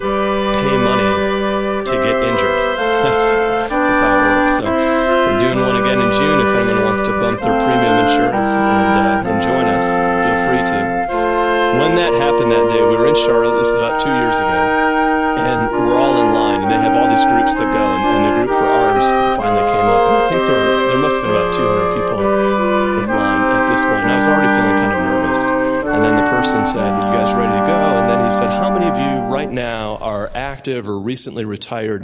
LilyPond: <<
  \new Staff \with { instrumentName = "flute" } { \time 4/4 \tempo 4 = 65 d''2 e''4 f''4 | g''4 e''4 d''2 | f''4 g''4 f''2~ | f''4 d''2 g''4~ |
g''4 gis''4 g''4 gis''4 | g''4 f''4 dis''8 d''4.~ | d''4 c''4 ais'4 c''4 | a'4 g'2. | }
  \new Staff \with { instrumentName = "oboe" } { \time 4/4 b'2 c''2 | d''4 c''4 b'2 | c''4 ais'4 a'2 | c''4 ais'2.~ |
ais'2. c''4 | ais'8 dis''8 c''2. | b'4 g'2. | fis'4 d'2. | }
  \new Staff \with { instrumentName = "clarinet" } { \time 4/4 g'2. a'4 | d'4 e'8 f'8 g'2 | c'8 d'8 e'4 c'2 | f'2. dis'4~ |
dis'4 f'4 dis'4. f'8 | g'4 gis'4 g'4 gis'4 | g'8 f'8 dis'4 d'4 dis'4 | d'8 c'8 ais2. | }
  \new Staff \with { instrumentName = "bassoon" } { \time 4/4 g2 c'8 b8 a4 | b4 c'4 g2 | a4 g4 f2 | a4 ais2 dis'4~ |
dis'4 d'4 cis'4 c'8 d'8 | dis'8 c'8 gis8 ais8 c'4 f4 | g4 c'4 g4 c4 | d4 g2. | }
>>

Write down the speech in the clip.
pay money to get injured. That's that's how it works. So we're doing one again in June. If anyone wants to bump their premium insurance and uh, and join us, feel free to. When that happened that day, we were in Charlotte. This is about two years ago and we're all in line and they have all these groups that go and, and the group for ours finally came up and I think there were, there must have been about 200 people in line at this point. And I was already feeling kind of nervous. And then the person said, you guys ready to go? And then he said, how many of you right now are active or recently retired